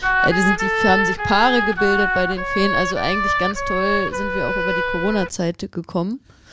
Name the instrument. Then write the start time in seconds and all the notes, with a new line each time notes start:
oboe
0.02 F#4
0.29 G#4
0.58 A4
1.17 G#4
1.75 F#4
2.36 C#5
2.95 D5
3.54 C#5
4.11 B4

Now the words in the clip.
äh, die sind die haben sich Paare gebildet bei den Feen. Also eigentlich ganz toll sind wir auch über die Corona-Zeit gekommen.